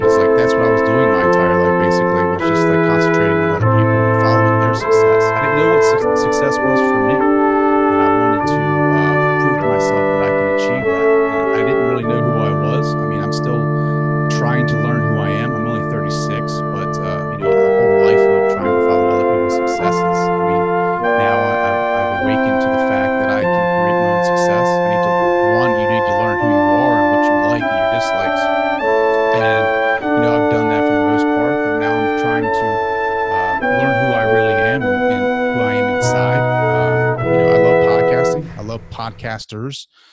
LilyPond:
<<
  \new Staff \with { instrumentName = "trumpet" } { \time 4/4 \tempo 4 = 50 a'2 b'4 a'4 | c''4 d''4 a'4 d''4 | e''2 d''2~ | d''2~ d''8 e''4 f''8~ |
f''4. g''2 a''8~ | a''2. g''4 | a''8 g''8 fis''4. g''8 a''4 | g''4 fis''2 e''4 | }
  \new Staff \with { instrumentName = "horn" } { \time 4/4 e'4 a'4 gis'4 e'4 | a'4. g'4. fis'4 | b'4 a'8 g'8 f'2~ | f'2~ f'8 g'4 f'8~ |
f'8 a'4 d''4 c''4.~ | c''2 d''4 e''4 | cis''4 a'2. | cis''4 b'4. a'8 gis'4 | }
  \new Staff \with { instrumentName = "trombone" } { \time 4/4 c'2 e'4 c'4 | e'4 d'2.~ | d'4 cis'4 a2~ | a2~ a8 ais4 c'8~ |
c'8 f'2 e'4 f'8~ | f'2. e'8 d'8 | e'4 d'2 e'4~ | e'2 dis'4 b4 | }
  \new Staff \with { instrumentName = "tuba" } { \time 4/4 a4 f4 e4 a,4 | a4 b8 c'8 d'4 d4 | g4 a4 d2~ | d2~ d8 g4 a8~ |
a8 f4 ais4 c'4 f8~ | f4 f'4 d'4 cis'4 | a4 d'2 cis'4 | b8 a8 b4 b,4 e4 | }
>>